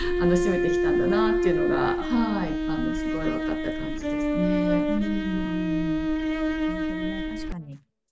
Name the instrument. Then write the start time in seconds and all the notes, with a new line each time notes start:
viola
0.00 F4
2.00 D#4
4.01 D4
5.00 D#4